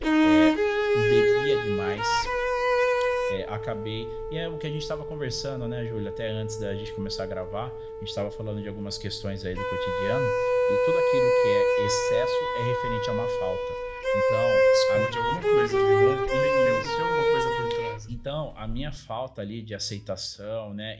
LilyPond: \new Staff \with { instrumentName = "violin" } { \time 4/4 \tempo 4 = 107 dis'4 gis'2~ gis'8 ais'8 | b'2 a'2~ | a'1~ | a'1~ |
a'4 b'2.~ | b'1~ | b'4 c''2 ais'8 gis'8 | g'4 c''4 ais'2 | }